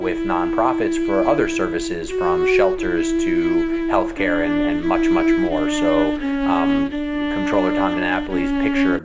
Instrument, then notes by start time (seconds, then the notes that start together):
viola
0.01 E4
2.08 F#4
2.77 E4
4.17 D4
4.82 E4
5.50 D4
6.20 C#4
6.91 D4
8.31 C#4